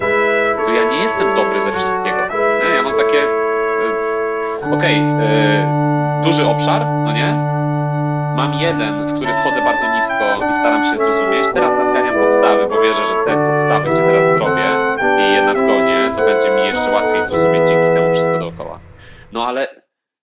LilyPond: <<
  \new Staff \with { instrumentName = "trumpet" } { \time 4/4 \tempo 4 = 104 e''4 cis''2~ cis''8 d''8 | e''4 cis''2. | fis''1~ | fis''1 |
a''4. g''8 fis''4 e''4 | d''2 cis''4 d''4 | e''4 fis''4 g''4 e''4 | fis''2 e''2 | }
  \new Staff \with { instrumentName = "horn" } { \time 4/4 b'4 a'2. | b'4 a'2.~ | a'1~ | a'1~ |
a'2.~ a'8 g'8 | fis'4 e'4 a'2 | g'4 a'4 g'2 | c''4 b'8 a'8 gis'2 | }
  \new Staff \with { instrumentName = "trombone" } { \time 4/4 e'2. fis'4 | e'1 | d'1~ | d'1 |
e'8 d'8 e'4 d'4 cis'4 | d'4 b4 e'4 fis'4 | b4 c'4 d'4 e'4~ | e'4 dis'4 b2 | }
  \new Staff \with { instrumentName = "tuba" } { \time 4/4 gis4 a4 g4 fis4 | gis4 a2. | d1~ | d2. d'4 |
cis'2 d'4 a4 | b4 gis4 a4 d4 | e4 a4 b4 c'4 | a4 b4 e2 | }
>>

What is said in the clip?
To ja nie jestem dobry ze wszystkiego. Nie? Ja mam takie, y, okej, okay, duży obszar, no nie? Mam jeden, w który wchodzę bardzo nisko i staram się zrozumieć. Teraz nadganiam podstawy, bo wierzę, że te podstawy, gdzie teraz zrobię i je nadgonię, to będzie mi jeszcze łatwiej zrozumieć dzięki temu wszystko dookoła. No ale